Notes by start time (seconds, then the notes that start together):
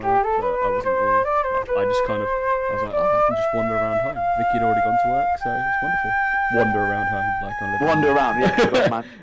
0.02 G4
0.23 A4
0.41 B4
0.84 C5
1.24 D5
1.43 C5
1.67 B4
2.06 C5
2.92 D5
3.30 E5
4.14 F5
5.40 G5
7.46 G#5